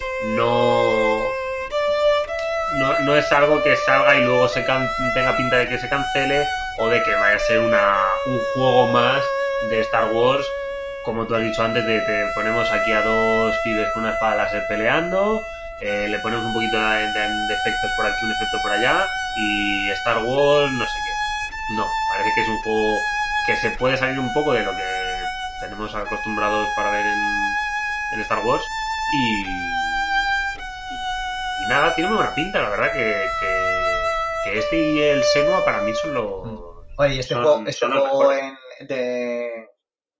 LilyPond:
\new Staff \with { instrumentName = "violin" } { \time 4/4 \tempo 4 = 53 c''4. d''8 e''4 d''4 | e''4 fis''4 e''8 d''8 cis''4~ | cis''2 e''2~ | e''2 fis''2~ |
fis''2 gis''4 a''4 | gis''4 fis''2 gis''4~ | gis''4 a''4 g''4 fis''4~ | fis''4 e''4. d''4. | }